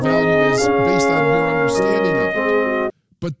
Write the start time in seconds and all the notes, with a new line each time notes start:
0.00 C4 D#4 G#4 D#5
0.57 C#4 F5
1.15 A#3 A#4
1.74 F#3 D#5
2.33 G#3 C4 G#4
2.64 F#4